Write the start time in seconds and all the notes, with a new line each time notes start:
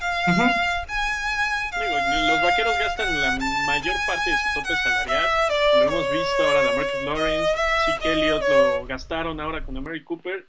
0.00 F5
0.88 G#5
1.71 F5
2.96 F#5
3.40 A5
3.82 G#5
4.64 F#5
5.08 E5
5.49 D5
5.88 C#5
7.15 D#5
7.55 E5
8.00 D#5
8.40 C#5